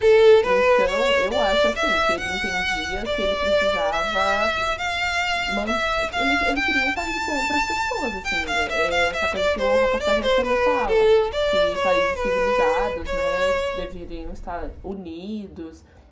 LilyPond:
\new Staff \with { instrumentName = "violin" } { \time 4/4 \tempo 4 = 138 a'4 b'4 cis''4 d''4 | e''4 fis''2 d''4~ | d''4 e''2 f''4~ | f''4 e''4 f''4 g''4 |
a''2. g''8 f''8 | e''8 f''8 e''8 d''8 c''4 d''8 c''8 | b'4 a'4 d''4 cis''4 | b'2 cis''2 | }